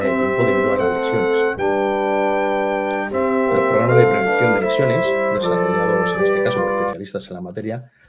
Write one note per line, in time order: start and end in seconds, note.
0.00 0.38 C4
0.00 1.58 C4
0.00 0.78 G4
0.00 0.77 E5
0.38 0.77 B3
0.78 1.56 A3
0.78 1.55 A4
0.78 1.55 F#5
1.55 3.10 G3
1.55 3.10 D4
1.55 3.06 B4
1.55 3.11 G5
3.06 4.24 C4
3.06 3.47 C4
3.06 3.83 G4
3.12 3.88 E5
3.47 3.86 A#3
3.85 5.03 A3
3.85 4.23 A4
3.85 4.61 F5
4.24 4.62 D4
4.24 4.62 B4
4.61 5.38 E4
4.61 5.77 C5
4.61 5.38 E5
5.03 5.41 G3
5.41 6.16 F3
5.41 6.17 A4
5.41 6.93 D5
5.81 5.99 B4
5.99 6.18 A4
6.16 6.93 G3
6.16 6.56 G4
6.16 6.93 B4
6.56 6.93 F4